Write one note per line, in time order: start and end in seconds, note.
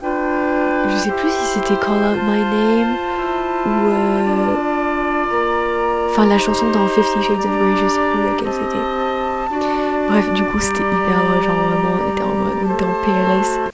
0.00 1.05 D4
0.00 1.06 F4
0.00 1.07 B4
0.00 2.11 G5
1.06 2.13 E4
1.06 2.09 G4
1.06 4.22 C5
2.09 6.30 F4
2.09 3.17 F4
2.09 5.27 A5
3.17 4.22 E4
4.22 5.28 D4
4.22 6.35 D5
5.27 6.32 A#3
5.27 8.43 A#5
6.32 7.37 D#4
6.32 9.49 G4
6.32 7.37 C5
7.37 8.43 D4
7.37 8.43 D5
8.43 9.48 C4
8.43 9.48 D#5
8.43 10.54 A5
9.48 10.54 D4
9.48 10.55 F#4
9.48 12.67 D5
10.54 12.67 G3
10.54 13.16 G4
10.54 12.63 A#5
12.63 13.70 A3
12.63 13.70 C5
12.63 13.68 A5
13.16 13.69 F#4